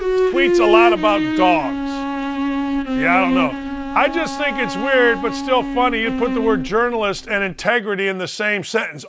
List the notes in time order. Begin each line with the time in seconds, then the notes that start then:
0.00 F#4
0.32 F4
0.96 D#4
1.60 C#4
2.85 C4
3.48 C#4
6.03 C4